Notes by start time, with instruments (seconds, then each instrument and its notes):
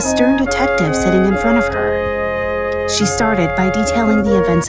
0.00 tuba C4, trombone D#4, horn D#5, trumpet G#5
0.44 tuba C#4, trombone G#4, horn C#5, trumpet F5
0.86 tuba C4, horn D#5, trumpet F#5
1.30 tuba C#4, horn C#5, trumpet F5
1.71 tuba G#3, horn C5, trumpet D#5
2.99 tuba C#3, horn C#5, trumpet F5
3.84 tuba C#4
4.05 tuba C4
4.25 tuba A#3, trombone A#4, trumpet C#5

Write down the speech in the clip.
stern detective sitting in front of her. She started by detailing the events